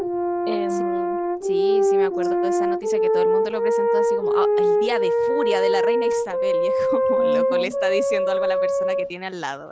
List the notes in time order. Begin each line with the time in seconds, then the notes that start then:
0.00 F4
1.40 G4
2.10 F4
2.82 A4
3.50 A#4
4.20 G#4
4.88 A#4
6.30 C5
7.70 C#5